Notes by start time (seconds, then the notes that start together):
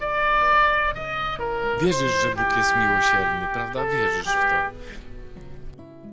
0.00 D5
0.94 D#5
1.39 A#4
1.89 C5
2.35 G4
3.76 A4
4.25 G4